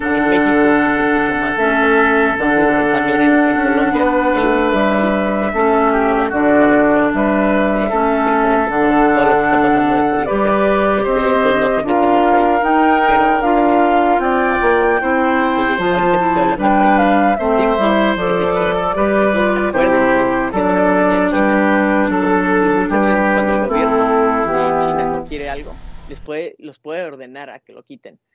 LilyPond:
<<
  \new Staff \with { instrumentName = "flute" } { \time 4/4 \tempo 4 = 76 fis''2 e''4 fis''4~ | fis''2 e''2 | d''4 e''2 fis''4~ | fis''4 d''4 dis''4 f''4 |
g''4 f''4 g''2 | a''4 g''8 f''8 e''4 d''4~ | d''4 c''4 d''4 b'4 | a'4 b'4 a'4 g'4 | }
  \new Staff \with { instrumentName = "oboe" } { \time 4/4 a'1~ | a'4 b'2 a'8 g'8 | fis'4 b'4 a'2~ | a'4 b'4 c''4 ais'4~ |
ais'2 d''4 c''4~ | c''4 b'4 c''4. b'16 a'16 | b'4 g'4 a'4 g'4 | a'4 g'4 e'2 | }
  \new Staff \with { instrumentName = "clarinet" } { \time 4/4 d'2 cis'4 d'4~ | d'2. cis'4 | d'2 cis'4 d'4~ | d'4 g'2 f'4 |
dis'4 f'2 e'4 | f'8 e'8 d'4 c'8 e'8 a'4 | g'8 f'8 e'4 d'2~ | d'2 c'4 b4 | }
  \new Staff \with { instrumentName = "bassoon" } { \time 4/4 d2 a4 d4 | d'8 cis'8 b8 a8 g4 a4 | d4 g4 a4 d4~ | d4 g4 c'4 d'4 |
dis'4 d'4 c'8 ais8 c'4 | f4 g4 a8 g8 f4 | g4 c4 fis4 g4 | fis4 g4 a4 e4 | }
>>